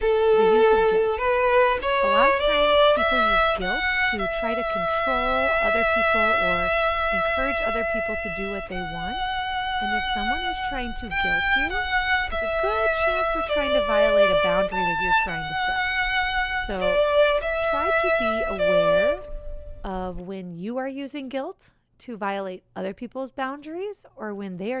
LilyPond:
\new Staff \with { instrumentName = "violin" } { \time 4/4 \tempo 4 = 100 a'2 b'4 cis''4 | d''4 e''4 fis''4 e''4~ | e''1~ | e''2~ e''8 fis''4.~ |
fis''2~ fis''8 g''4 fis''8~ | fis''8 e''2 d''4.~ | d''8 a''4 fis''2~ fis''8 | d''4 e''2 d''4 | }